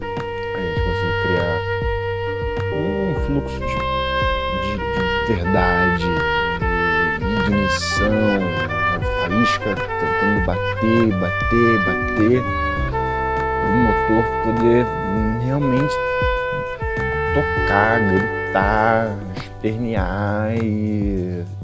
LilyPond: \new Staff \with { instrumentName = "oboe" } { \time 4/4 \tempo 4 = 100 ais'1~ | ais'2 c''2 | ais'4 a'4 ais'4 a'4 | ais'8 c''8 d''8 b'8 c''8 d''8 b'8 d''8 |
c''16 b'16 a'4 b'8 c''8 d''4.~ | d''8 cis''4 a'2~ a'8~ | a'2 b'2 | a'1 | }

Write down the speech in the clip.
A gente conseguir criar um fluxo de, de, de verdade, de ignição, a faísca tentando bater, bater, bater para o motor poder realmente tocar, gritar, espernear e